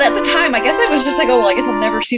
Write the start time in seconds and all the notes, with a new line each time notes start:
0.00 D4 F4 B4 D5
0.51 E4 G4 C5 G5
1.04 F4 A5
1.53 D4 D5 A#5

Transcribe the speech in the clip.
at the time, I guess I was just like, oh well, I guess I'll never see